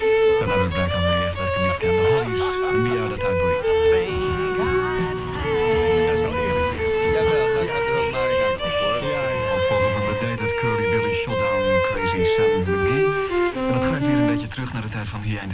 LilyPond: \new Staff \with { instrumentName = "violin" } { \time 4/4 \tempo 4 = 133 a'4 b'8 cis''8 d''4 cis''4 | a'4 fis'2 b'4 | a'4 fis'2. | a'2 b'4 a'4~ |
a'4 ais'4 c''4 d''4 | c''2. ais'4~ | ais'4 c''4. ais'8 a'4 | g'4. f'8 c'4 d'4 | }